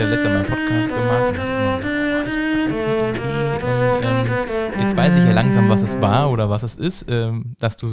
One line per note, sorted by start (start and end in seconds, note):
0.00 0.45 D4
0.47 0.89 D#4
0.89 1.34 B3
1.36 1.81 C4
1.82 2.26 D4
2.26 2.69 D#4
2.69 3.14 A3
3.17 3.60 A#3
3.60 4.03 B3
4.03 4.25 C4
4.27 4.47 B3
4.47 4.70 A3
4.74 4.95 G3
4.95 5.39 F3
5.41 5.84 G3
5.84 6.29 C3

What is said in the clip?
ja letztes Mal meinen Podcast gemacht und hatte es mal gesagt, oh, ich habe da auch eine Idee und ähm, jetzt weiß ich ja langsam, was es war oder was es ist, ähm, dass du